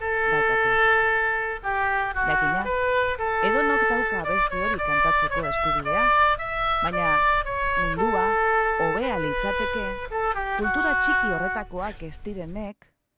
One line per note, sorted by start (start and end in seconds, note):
0.00 1.59 A4
1.63 2.14 G4
2.14 2.65 F#4
2.65 3.18 B4
3.18 4.24 A4
4.24 4.50 D5
4.50 4.76 C#5
4.78 5.30 D5
5.30 5.42 C#5
5.42 5.82 E5
5.85 6.38 D5
6.38 6.91 E5
6.91 7.45 D5
7.45 7.96 C#5
7.96 9.01 A4
9.01 10.07 B4
10.10 10.34 A4
10.34 10.61 G4
10.62 11.68 F#4